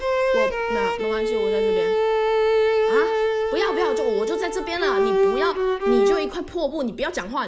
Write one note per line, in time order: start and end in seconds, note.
0.00 0.50 C5
0.50 0.99 A#4
0.99 4.77 A4
4.79 5.54 G4
5.55 5.80 F#4
5.80 6.30 G4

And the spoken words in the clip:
我没没关系，我在这边。啊，不要不要，就我就在这边了。你不要，你就一块破布，你不要讲话。